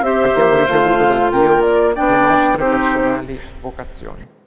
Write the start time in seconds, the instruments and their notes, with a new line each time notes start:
0.00 bassoon C4, clarinet G4, oboe C5, flute E5
0.34 bassoon A#3
0.66 bassoon A3, clarinet F4, flute F5
1.31 bassoon A#3, oboe A#4, flute G5
1.62 flute D5
1.94 bassoon B3, clarinet D4, oboe D5, flute G5
2.58 bassoon C4, clarinet D#4, oboe G4, flute C5